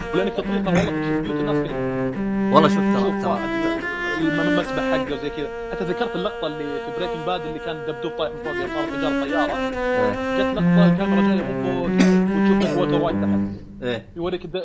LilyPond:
\new Staff \with { instrumentName = "cello" } { \time 4/4 \tempo 4 = 142 ais4 g8 f8 dis4 d4 | c4 g2. | e'4 f'4 d'4 c'4 | ais1~ |
ais1 | f'8 e'8 cis'4 d'8 c'8 b4 | c'4 f4 g4 c4 | fis4 g4 d4 g,4 | }